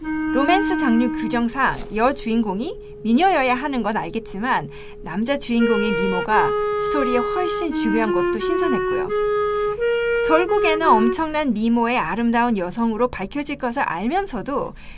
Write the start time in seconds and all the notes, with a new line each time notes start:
0.00 D#4
1.39 G#4
5.57 A#4
6.29 G#4
7.68 D#4
8.03 F4
8.37 F#4
9.06 G#4
9.77 A#4
10.45 G#4
10.80 F#4